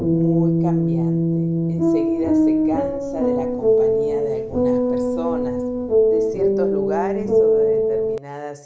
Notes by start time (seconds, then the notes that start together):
0.00 E3
1.78 E4
2.26 D#4
2.73 C#4
3.19 B3
3.60 A3
4.53 B3
5.88 A3
6.35 G3
7.27 A3